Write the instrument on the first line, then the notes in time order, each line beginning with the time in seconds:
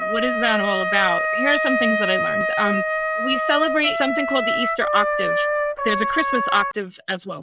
trumpet
0.00 D#5
3.83 E5
4.80 D5
5.77 C#5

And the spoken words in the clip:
What is that all about? Here are some things that I learned. Um, we celebrate something called the Easter octave. There's a Christmas octave as well.